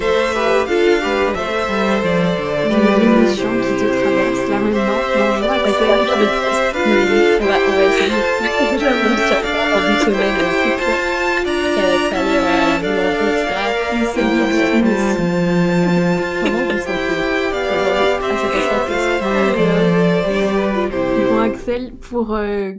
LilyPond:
<<
  \new Staff \with { instrumentName = "violin" } { \time 4/4 \tempo 4 = 89 e''4 f''4 e''4 d''4~ | d''4 c''2 e''4 | d''4 e''4 f''4 g''4 | a''4 g''4 f''4 g''4 |
a''4 ais''4 a''4 f''4~ | f''4 g''4 a''2~ | a''4 g''4 f''4 e''4 | f''8 e''8 d''2 c''4 | }
  \new Staff \with { instrumentName = "violin" } { \time 4/4 c''8 b'8 a'8 b'8 c''2 | b'4 g'2 c''4 | d''4. c''8 b'8 a'8 g'4 | c''8 d''8 e''4 d''4 c''4~ |
c''4 d''4 e''4 d''4~ | d''4 c''2.~ | c''2 d''4 c''4~ | c''2~ c''8 b'8 g'4 | }
  \new Staff \with { instrumentName = "viola" } { \time 4/4 a'8 g'8 f'8 g'8 a'2 | g'8 f'8 e'2 g'4~ | g'2 f'4 c''8 ais'8 | a'2. g'4 |
f'2 e'4 a'4 | ais'4 e'4 f'2~ | f'4 g'2. | f'8 g'8 a'4 g'8. f'16 e'4 | }
  \new Staff \with { instrumentName = "cello" } { \time 4/4 a4 d'4 a8 g8 f8 d8 | g4 c2 c'4 | b4 c'4 d'4 e'4 | f'4 cis'4 d'4 e'4 |
f'4 d'4 cis'4 d'4 | ais4. a8 g8 f4. | f'4 e'4 b4 c'8 b8 | a8 g8 f4 g4 c4 | }
>>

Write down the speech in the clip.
tu te sens? Ouais. Quelle est hmm. l'émotion qui te traverse là maintenant? Bonjour Axel. on va faire des tests, Noélie. On va, on va essayer. J'avoue. on se tient dans une semaine. C'est clair. Être allé à la boulangerie, etc. Essayez, dites-nous aussi. Comment vous sentez-vous? Aujourd'hui, à cet instant précis Ah là là. Bon Axel, pour euh,